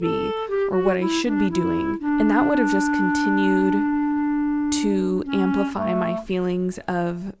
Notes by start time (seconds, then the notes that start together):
0.00 A4
0.48 G4
0.70 F#4
0.98 E4
1.24 D4
1.49 E4
1.98 D4
5.23 C#4
5.74 A3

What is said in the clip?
be or what I should be doing. And that would have just continued to amplify my feelings of